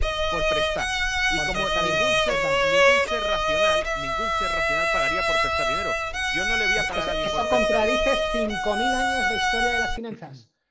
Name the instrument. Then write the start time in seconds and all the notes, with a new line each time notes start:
violin
0.01 D#5
0.78 F#5
1.54 D#5
2.29 C#5
3.07 D#5
3.84 E5
6.13 F#5
6.92 D#5
8.49 F#5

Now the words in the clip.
por prestar. Y como ningún, ser, ningún ser racional, ningún ser racional pagaría por prestar dinero. Yo no le voy a pagar a alguien eso contradice 5.000 años de historia de las finanzas.